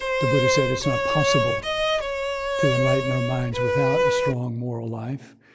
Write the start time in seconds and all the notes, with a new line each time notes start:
0.00 C5
0.81 C#5
1.62 D#5
2.00 C#5
3.53 B4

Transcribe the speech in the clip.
the Buddha said it's not possible to enlighten our minds without a strong moral life,